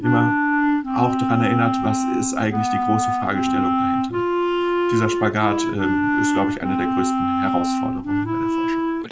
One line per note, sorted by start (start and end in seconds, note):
0.00 0.82 D4
0.82 2.47 C4
2.48 3.30 B3
3.30 4.10 C4
4.10 5.33 F4
5.36 5.75 E4
5.75 6.58 D4
6.60 8.04 C4
8.04 8.24 D4
8.24 9.04 E4